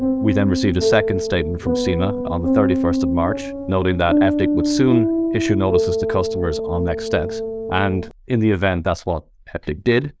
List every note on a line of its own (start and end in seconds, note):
0.00 0.79 C4
0.79 1.60 A3
1.65 2.43 B3
2.43 3.24 C4
3.24 4.05 C#4
4.08 4.87 D4
4.87 5.67 E4
5.67 8.10 A3